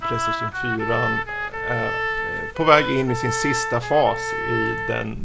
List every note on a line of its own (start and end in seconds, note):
0.00 0.51 E4
0.52 0.77 F#4
0.78 1.26 A4
1.26 1.51 G#4
1.51 2.53 A4
2.54 3.05 B4
3.06 3.81 A4
3.81 4.04 G#4
4.04 5.06 A4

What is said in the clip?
Playstation 4 är på väg in i sin sista fas i den,